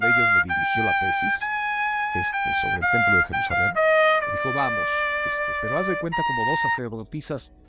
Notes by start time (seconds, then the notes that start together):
0.00 F5
0.48 G5
1.40 G#5
2.32 G5
2.81 F5
3.32 G5
3.50 F5
3.75 D#5
4.20 D5
6.11 A#5